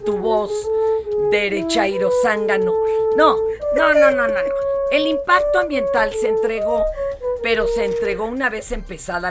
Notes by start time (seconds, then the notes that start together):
0.00 G#4
0.20 F#4
0.46 G#4
0.63 A4
1.03 G#4
1.47 E4
1.91 B4
2.31 A4
3.59 D5
3.99 C#5
5.27 D5
5.69 C#5
6.11 A4
6.54 D#5
6.94 C#5
7.20 B4
7.38 A#4